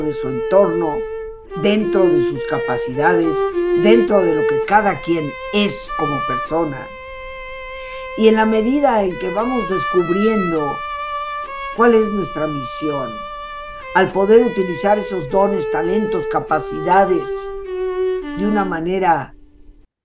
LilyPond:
\new Staff \with { instrumentName = "viola" } { \time 4/4 \tempo 4 = 102 a'2~ a'8 g'8 f'4 | ais'4 a'8 g'8 f'4 a'4 | c''2 d''4 c''4~ | c''2.~ c''8 b'8 |
cis''8 d''8 e''4 d''4. cis''8 | d''2.~ d''8 c''8 | b'2 a'2 | g'2 fis'4 d'4 | }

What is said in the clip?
de su entorno, dentro de sus capacidades, dentro de lo que cada quien es como persona, y en la medida en que vamos descubriendo cuál es nuestra misión, al poder utilizar esos dones, talentos, capacidades de una manera